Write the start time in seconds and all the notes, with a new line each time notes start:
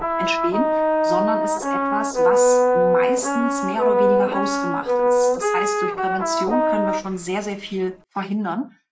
0.00 E4
0.52 D#4
1.61 C#4
2.14 B3
3.23 C#4
3.77 B3
4.32 C#4
4.85 B3
5.40 G#4
5.97 F#4
6.20 E4
6.49 D#4